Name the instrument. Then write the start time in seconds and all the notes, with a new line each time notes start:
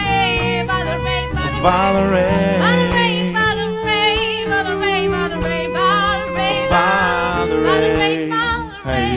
violin
0.03 A#4
0.66 B4
1.36 C#5
1.98 B4
3.34 A4
4.65 G4
5.34 B4
5.99 C5
6.99 B4
7.35 A4